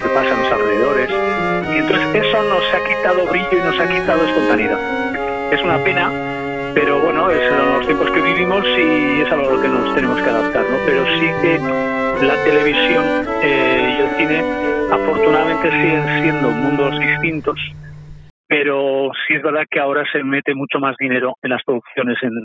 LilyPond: <<
  \new Staff \with { instrumentName = "trumpet" } { \time 4/4 \tempo 4 = 111 dis''2 f''4 fis''4 | dis''2 f''8 fis''8 gis''4~ | gis''8 fis''4 f''2~ f''8~ | f''8 cis''4 dis''4 cis''4 d''8~ |
d''4. a'4 d''4.~ | d''4. e''4 fis''4 g''8~ | g''8 e''4 fis''2 e''8~ | e''4 fis''2. | }
  \new Staff \with { instrumentName = "saxophone" } { \time 4/4 c''2 d''4 dis''8 cis''8 | c''2 cis''4. c''8~ | c''8 ais'4 gis'2~ gis'8~ | gis'8 fis'2.~ fis'8~ |
fis'4. e'4 a'4 b'8~ | b'4. c''2 b'8~ | b'8 a'2 b'4. | a'1 | }
  \new Staff \with { instrumentName = "cello" } { \time 4/4 g'4 gis'2 ais'4 | gis'2~ gis'8 fis'4 dis'8~ | dis'8 cis'2.~ cis'8~ | cis'4. b4 cis'4 b8~ |
b4. cis'4 d'4 g'8~ | g'2~ g'8 a'4 d'8~ | d'8 e'4 d'2~ d'8 | cis'4 d'2. | }
  \new Staff \with { instrumentName = "tuba" } { \time 4/4 c'4 gis4 g8 f8 dis4 | gis2 cis'4 f8 fis8 | gis8 ais8 c'8 cis'4 cis4.~ | cis8 ais4 b4 ais4 b8~ |
b4. g4 fis4 g8 | f8 e8 d8 c'4 b8 a8 b8~ | b8 cis'4 d'8 cis'8 b8 a8 g8 | a4 d2. | }
>>